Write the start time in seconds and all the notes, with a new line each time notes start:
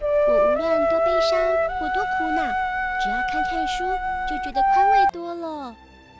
0.00 D5
0.55 E5
1.68 F#5
4.54 G5